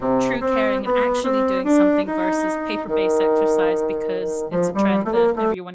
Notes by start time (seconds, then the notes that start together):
0.00 C3
0.40 C4
0.84 B3
1.23 C4
1.64 D4
2.05 D#4
2.87 D#3
4.50 F3
4.74 G3
5.04 A3
5.13 A#3
5.35 A3